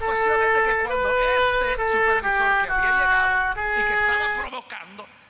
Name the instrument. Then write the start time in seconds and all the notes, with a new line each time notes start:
oboe
0.00 A4
0.89 B4
1.77 A4
2.22 G4
2.67 F#4
3.55 G#4